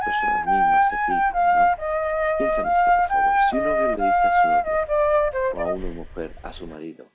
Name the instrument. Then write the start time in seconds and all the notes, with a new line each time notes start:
flute
0.00 G#5
0.46 G5
0.89 G#5
1.10 G5
1.33 F5
1.77 D#5
2.63 F5
3.09 G5
3.52 D#5
3.98 F5
4.63 D#5
4.87 D5
5.32 C5
5.57 D5
5.64 D#5